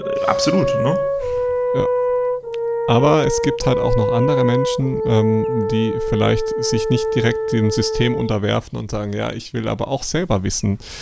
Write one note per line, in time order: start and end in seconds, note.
0.00 1.20 C#5
1.20 2.40 B4
2.43 3.60 A#4
3.60 4.80 B4
4.81 8.41 A4